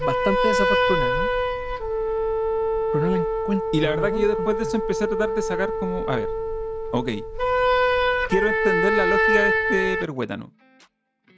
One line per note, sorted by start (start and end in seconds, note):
0.00 1.79 B4
1.79 7.38 A4
7.38 8.28 B4
8.30 10.05 A4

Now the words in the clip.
bastante desafortunada. Pero no la encuentro. Y la verdad que yo después de eso empecé a tratar de sacar como, a ver, ok, quiero entender la lógica de este perhuétano.